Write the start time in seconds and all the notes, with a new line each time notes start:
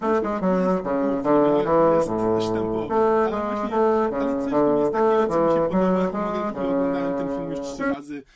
0.01 A3
0.23 G#3
0.40 F#3
0.83 C#3
1.23 D3
1.64 E3
2.05 A2
2.88 A3
3.30 G#3
3.69 A3
4.10 C#3
4.50 D3
4.92 A3
5.28 E3
5.71 F#3
6.12 G#3
6.53 C#3
7.78 C#4